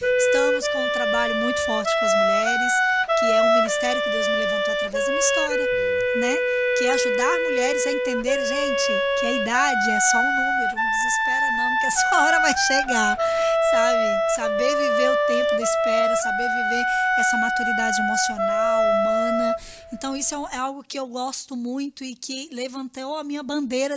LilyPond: \new Staff \with { instrumentName = "clarinet" } { \time 4/4 \tempo 4 = 98 b'4 d''2 e''4 | fis''4 e''4 d''2 | cis''4 b'2.~ | b'4. cis''2 fis''8~ |
fis''4. a''2 fis''8~ | fis''8 g''8 fis''8 e''2 d''8~ | d''4. e''4 fis''4.~ | fis''2 e''2 | }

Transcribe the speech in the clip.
Estamos com um trabalho muito forte com as mulheres, que é um ministério que Deus me levantou através da minha história, Boa. né? Que é ajudar mulheres a entenderem, gente, que a idade é só um número, não desespera não, que a sua hora vai chegar, sabe? Saber viver o tempo da espera, saber viver essa maturidade emocional, humana. Então isso é, é algo que eu gosto muito e que levantou a minha bandeira